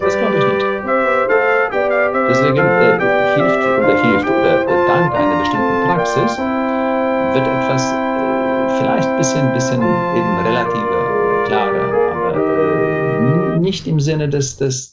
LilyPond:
<<
  \new Staff \with { instrumentName = "trumpet" } { \time 4/4 \tempo 4 = 141 d''2 e''4 f''4 | g''8 f''8 e''4 f''4 g''4 | e''4 f''4 g''4 a''4 | ais''4 a''4 g''2~ |
g''1~ | g''2. a''4~ | a''4 d''2.~ | d''4 dis''2. | }
  \new Staff \with { instrumentName = "horn" } { \time 4/4 b'2 c''2 | d''4 c''2 d''4~ | d''8 c''4 b'8 c''2 | d''4 a'4 d''4 c''4~ |
c''1~ | c''1~ | c''4 ais'2.~ | ais'1 | }
  \new Staff \with { instrumentName = "trombone" } { \time 4/4 g'2. a'4 | g'2 a'4 g'4~ | g'4 f'4 g'4 f'4~ | f'2. e'4~ |
e'1~ | e'2. f'4~ | f'2. g'4 | gis'8 f'8 g'2. | }
  \new Staff \with { instrumentName = "tuba" } { \time 4/4 g2 c'8 b8 a4 | b4 c'4 f4 b4 | c'4 d'4 e'4 f'4 | d'4 c'4 ais4 c'4~ |
c'1~ | c'2. f4~ | f4 ais4 gis4 g4 | ais4 dis2. | }
>>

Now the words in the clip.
Das glaube ich nicht. Deswegen äh, hilft oder hilft oder äh, dank einer bestimmten Praxis wird etwas äh, vielleicht bisschen bisschen eben relativer oder klarer, aber äh, nicht im Sinne des, des,